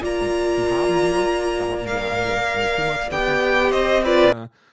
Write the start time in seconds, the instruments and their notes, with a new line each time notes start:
0.00 cello A#3, viola F4, violin D5 A#5
1.85 viola A#4, violin F5
3.10 cello B3, viola G4, violin G5
3.70 cello C4, violin C5 D#5
4.04 viola F4, violin B4 D5